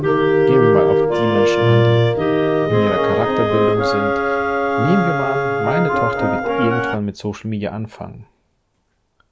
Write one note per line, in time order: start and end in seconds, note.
0.00 1.09 D#3
0.00 2.70 A#3
0.00 1.07 G4
0.00 1.08 G4
1.07 1.59 A#3
1.07 2.14 F4
1.07 2.16 D5
1.59 2.13 A#2
2.16 2.65 D#3
2.16 2.69 G4
2.16 3.77 D#5
2.65 2.92 G#3
2.65 2.94 C4
2.65 6.44 G#4
2.94 3.21 A#3
2.94 3.21 C#4
3.22 3.48 C4
3.22 3.49 D#4
3.48 3.75 G#3
3.48 3.76 C4
3.76 5.64 C#4
3.76 4.82 C#4
3.76 6.69 F5
4.82 5.89 C#3
5.65 5.88 D#4
5.88 6.18 C#4
5.88 6.15 F4
6.15 6.43 C4
6.15 6.42 D#4
6.43 6.96 A#3
6.43 6.98 C#4
6.43 6.98 A#4
6.69 6.95 F#5